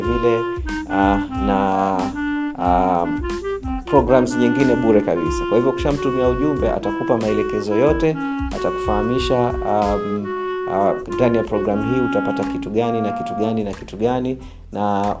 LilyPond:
\new Staff \with { instrumentName = "clarinet" } { \time 4/4 \tempo 4 = 141 f'4. dis'8 d'4 c'4 | ais8 c'8 d'4 c'4 d'8 f'8 | g'8 c'8 f'8 dis'8 d'2 | f'2 fis'2 |
e'4 fis'4 e'4 cis'4 | fis'2. gis'4 | fis'2 f'4 fis'8 cis'8~ | cis'2 ais2 | }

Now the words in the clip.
vile uh, na uh, programs nyingine bure kabisa. Kwa hivyo ukishamtumia ujumbe atakupa maelekezo yote atakufahamisha um, ndani uh, ya programu hii utapata kitu gani na kitu gani na kitu gani na